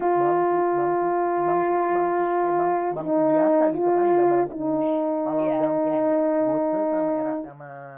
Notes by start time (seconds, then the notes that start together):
0.00 F4
2.98 D#4
3.73 F4
4.50 D#4